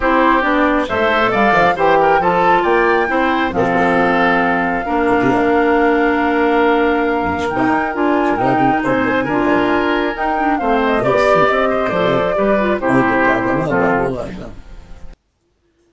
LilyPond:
<<
  \new Staff \with { instrumentName = "flute" } { \time 4/4 \tempo 4 = 136 c''4 d''4 e''4 f''4 | g''4 a''4 g''2 | f''1~ | f''1~ |
f''4 g''4 gis''4 g''4 | gis''2. g''4 | f''8 dis''8 d''4 dis''4 d''4~ | d''4 c''2 a'4 | }
  \new Staff \with { instrumentName = "oboe" } { \time 4/4 g'2 c''4 d''4 | c''8 ais'8 a'4 d''4 c''4 | a'2. ais'4~ | ais'1~ |
ais'1 | c''4 ais'2. | c''4 d''4. c''4. | b'4 g'2 f'4 | }
  \new Staff \with { instrumentName = "clarinet" } { \time 4/4 e'4 d'4 a'2 | g'4 f'2 e'4 | c'2. d'4~ | d'1~ |
d'4 dis'4 f'4 dis'4~ | dis'4 f'2 dis'8 d'8 | c'4 g'2 a'4 | g'8 f'8 e'2 c'4 | }
  \new Staff \with { instrumentName = "bassoon" } { \time 4/4 c'4 b4 a4 g8 f8 | e4 f4 ais4 c'4 | f2. ais4~ | ais1~ |
ais4 dis'4 d'4 dis'4 | c'4 d'2 dis'4 | a4 b4 c'4 f4 | g4 c2 f4 | }
>>